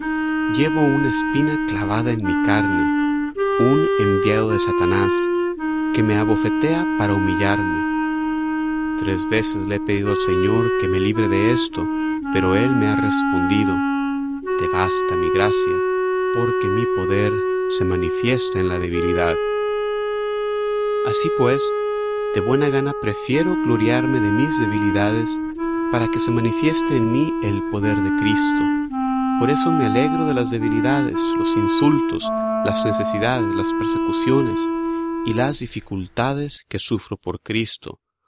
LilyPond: \new Staff \with { instrumentName = "clarinet" } { \time 4/4 \tempo 4 = 54 dis'2 d'4 g'4 | f'4 dis'2.~ | dis'4 fis'4 e'8 dis'8 cis'4~ | cis'4 fis'2.~ |
fis'4 gis'2.~ | gis'4 dis'2 e'4~ | e'4 d'4 c'4. d'8 | e'4 a4 e'2 | }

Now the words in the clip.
llevo una espina clavada en mi carne, un enviado de Satanás, que me abofetea para humillarme. Tres veces le he pedido al Señor que me libre de esto, pero Él me ha respondido, Te basta mi gracia, porque mi poder se manifiesta en la debilidad. Así pues, de buena gana prefiero gloriarme de mis debilidades para que se manifieste en mí el poder de Cristo. Por eso me alegro de las debilidades, los insultos, las necesidades, las persecuciones y las dificultades que sufro por Cristo,